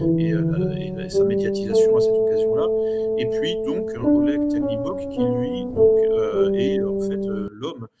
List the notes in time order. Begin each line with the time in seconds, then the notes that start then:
0.00 E3
0.56 F#3
1.12 G3
1.69 A3
4.03 D4
4.59 C#4
5.16 B3
5.75 A3
6.33 G3